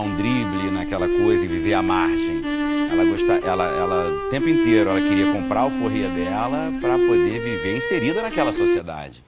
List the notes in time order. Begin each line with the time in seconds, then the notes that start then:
0.03 D4
0.98 F4
1.47 E4
2.42 D4
2.89 E4
3.17 F4
3.41 G4
4.39 E4
4.88 D4
5.36 C4
6.81 F4
7.32 A#4
8.30 D#4
8.55 F4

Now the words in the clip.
um drible naquela coisa e viver à margem. Ela, gosta, ela, ela, o tempo inteiro, ela queria comprar a alforria dela para poder viver inserida naquela sociedade.